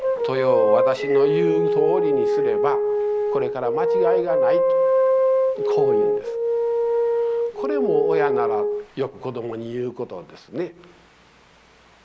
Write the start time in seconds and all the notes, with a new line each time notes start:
0.00 C5
0.17 A#4
0.33 C5
0.97 G#4
3.61 A#4
4.25 C5
5.55 G#4
6.23 A#4
7.54 G#4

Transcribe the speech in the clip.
「とよ私の言う通りにすればこれから間違いがない」とこう言うんです。これも親ならよく子供に言うことですね。